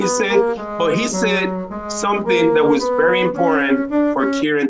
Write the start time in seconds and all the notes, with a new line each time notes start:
0.00 B3
0.28 A#3
0.56 G#3
1.11 F#3
1.70 G#3
2.24 A#3
2.78 B3
3.33 C#4
3.89 D4
4.16 C#4